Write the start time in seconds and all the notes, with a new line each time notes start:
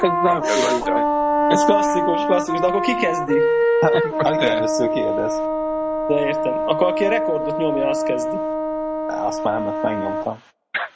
0.00 F4
0.39 D#4
0.83 D4
2.47 F4
3.28 A#4
4.10 D#4